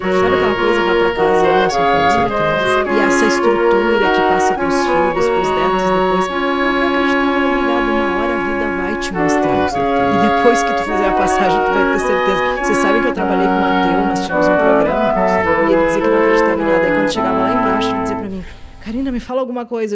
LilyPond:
<<
  \new Staff \with { instrumentName = "flute" } { \time 4/4 \tempo 4 = 105 cis''2 fis''4 f''4 | dis''4 cis''2 fis''4 | gis''4 ais''2 gis''4~ | gis''1 |
fis''4 f''2 fis''4~ | fis''8 gis''2~ gis''8 fis''4~ | fis''4 d''4 e''4 b'4 | c''4 b'4 a'2 | }
  \new Staff \with { instrumentName = "oboe" } { \time 4/4 ais'2~ ais'8 c''8 cis''4 | c''4 gis'4 ais'2 | cis''1~ | cis''1 |
a'8 b'8 cis''2~ cis''8 b'16 cis''16 | ais'4 dis''4 cis''4 ais'4~ | ais'4 fis'4 b'8 a'4 gis'8 | a'4 gis'4 e'2 | }
  \new Staff \with { instrumentName = "clarinet" } { \time 4/4 fis'4 f'4 fis'4 gis'4~ | gis'8 fis'8 f'2 fis'4 | f'4 fis'2 f'4~ | f'1 |
fis'4 gis'2 fis'4~ | fis'2 f'4 cis'4~ | cis'4 d'8 cis'8 b4 e'4~ | e'4. d'8 c'2 | }
  \new Staff \with { instrumentName = "bassoon" } { \time 4/4 fis8 gis8 ais4 dis4 cis4 | gis4 cis'4 ais4 dis'4 | cis'8 b8 ais8 gis8 fis4 cis'4~ | cis'1 |
d'4 cis'2 dis'4~ | dis'8 cis'8 b4 cis'4 fis4~ | fis4 b8 a8 gis8 fis8 e4 | a4 e4 a,2 | }
>>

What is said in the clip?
Sabe aquela coisa, vá para casa e ame a sua família? certeza. Com certeza. E essa estrutura que passa para os filhos, para os netos depois. Não quer acreditar, não é obrigado. Uma hora a vida vai te mostrar. Com certeza. E depois que tu fizer a passagem, tu vai ter certeza. Vocês sabem que eu trabalhei com um ateu, nós tínhamos um programa. Sim. E ele dizia que não acreditava em nada. Aí quando chegava lá embaixo, ele dizia para mim: Karina, me fala alguma coisa.